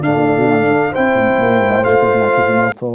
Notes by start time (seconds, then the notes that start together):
0.00 D4 A4 F5
0.91 C4 E4 C5 G5
1.40 A#3
1.83 A3 F4 F5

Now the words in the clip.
čo hovoril Ivan, že to nie je záležitosť nejakých umelcov